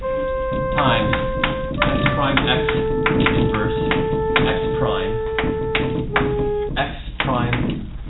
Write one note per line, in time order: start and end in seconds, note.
0.01 1.76 C5
1.76 2.36 D5
2.40 6.10 A4
6.10 6.69 G#4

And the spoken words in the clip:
times x prime x inverse x prime x prime